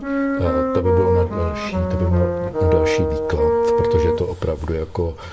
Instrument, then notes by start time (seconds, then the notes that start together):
bassoon
0.00 C#4
0.44 C4
0.83 A#3
1.29 G#3
1.70 F#3
2.09 F3
2.52 D#3
3.36 A#3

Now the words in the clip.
Eh, to by bylo na další, to by bylo na další výklad, protože je to opravdu jako